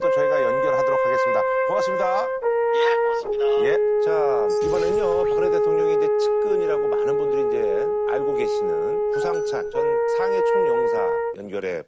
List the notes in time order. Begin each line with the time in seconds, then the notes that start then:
0.00 C5
2.42 A#4
3.25 G#4
9.73 A#4